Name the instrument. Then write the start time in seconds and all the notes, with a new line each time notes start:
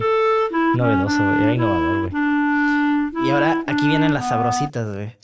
clarinet
0.00 A4
0.51 E4
0.78 C#4
1.05 D4
1.55 E4
2.11 D4
3.12 E4
3.65 D4
4.16 B3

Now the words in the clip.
novedoso, era innovador, güey. Y ahora aquí vienen las sabrositas, güey.